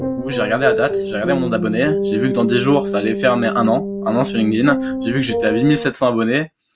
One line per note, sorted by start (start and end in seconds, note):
0.00 0.30 C4
0.30 0.60 B3
0.60 0.89 A3
0.89 1.20 G3
1.22 1.83 F3
1.83 4.64 G3
4.64 5.27 C4
5.28 5.91 A#3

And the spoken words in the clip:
où j'ai regardé la date, j'ai regardé mon nombre d'abonnés. J'ai vu que dans 10 jours, ça allait faire mais un an, un an sur LinkedIn. J'ai vu que j'étais à 8700 abonnés.